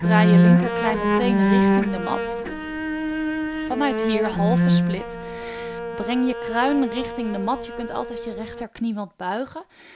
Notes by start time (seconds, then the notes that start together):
0.01 F3
0.63 A#3
0.93 G#3
1.21 G3
1.84 A#3
2.48 D#4
3.71 A3
4.34 F3
4.96 A#3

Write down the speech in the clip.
Draai je linker kleine tenen richting de mat. Vanuit hier halve split. Breng je kruin richting de mat. Je kunt altijd je rechterknie wat buigen.